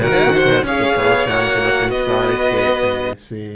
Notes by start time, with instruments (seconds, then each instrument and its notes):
0.00 cello D#3, viola F#4, violin A#4 F#5
0.33 violin C5
0.62 cello C#4, viola G#4, violin C#5 F5
0.95 cello B3
1.27 cello A#3, viola F#4, violin F#5
1.89 cello B3, violin B4 D#5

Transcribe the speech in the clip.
Certo, eh? certo, però c'è anche da pensare che eh, se...